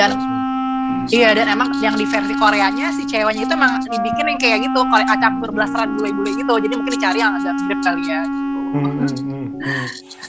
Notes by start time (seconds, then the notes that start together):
0.00 C4
1.11 C#4
3.33 C4
3.86 A#3
4.37 C4
5.48 C#4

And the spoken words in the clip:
Dan- Hmm. Iya dan emang yang di versi Koreanya si ceweknya itu emang dibikin yang kayak gitu, kalau campur blasteran bule-bule gitu. Jadi mungkin dicari yang agak mirip kali ya gitu. Hmm, hmm, hmm, hmm.